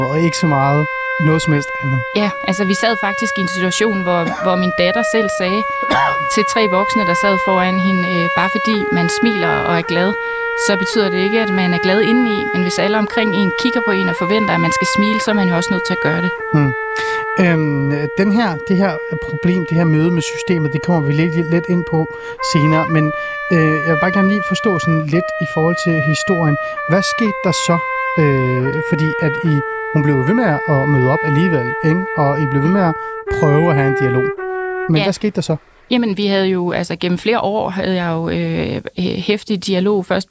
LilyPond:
\new Staff \with { instrumentName = "trumpet" } { \time 4/4 \tempo 4 = 55 c''2 cis''2 | dis''4 cis''4 c''4 cis''4 | gis'4 ais'4 gis'2 | ais'4 c''4 ais'4 a'4 |
ais'1~ | ais'8 c''8 d''2 dis''4~ | dis''8 d''8 c''4~ c''16 ais'8. a'4~ | a'2~ a'8 g'4 fis'8 | }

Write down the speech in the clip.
og ikke så meget noget som helst andet. Ja, altså vi sad faktisk i en situation, hvor, hvor min datter selv sagde til tre voksne, der sad foran hende, øh, bare fordi man smiler og er glad, så betyder det ikke, at man er glad indeni, men hvis alle omkring en kigger på en og forventer, at man skal smile, så er man jo også nødt til at gøre det. Hmm. Øhm, den her, det her problem, det her møde med systemet, det kommer vi lidt, lidt ind på senere, men øh, jeg vil bare gerne lige forstå sådan lidt i forhold til historien. Hvad skete der så? Øh, fordi at I, hun blev ved med at møde op alligevel, ikke? og I blev ved med at prøve at have en dialog. Men ja. hvad skete der så? Jamen, vi havde jo, altså gennem flere år havde jeg jo øh, hæftig dialog, først